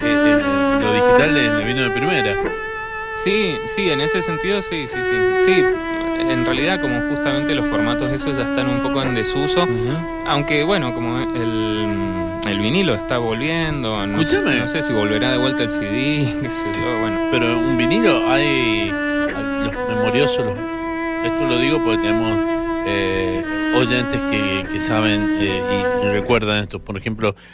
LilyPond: \new Staff \with { instrumentName = "cello" } { \time 4/4 \tempo 4 = 73 d'8 cis'8 b8 d'8 g'4 a'4~ | a'2 fis'4 e'4 | d'2 cis'4 fis'4 | e'1~ |
e'4 d'2. | e'2. d'8 cis'8 | b4 e'2.~ | e'8 dis'8 cis'4 dis'4 b4 | }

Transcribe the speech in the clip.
eh, el- lo digital le, le vino de primera. Sí, sí, en ese sentido sí, sí, sí. Sí, en realidad como justamente los formatos esos ya están un poco en desuso, aunque bueno, como el, el vinilo está volviendo, no, sé- no sé si volverá de vuelta el CD, qué sé yo, bueno. Pero un vinilo hay, hay los memoriosos, los, esto lo digo porque tenemos eh, oyentes que, que saben eh, y, y recuerdan esto. Por ejemplo,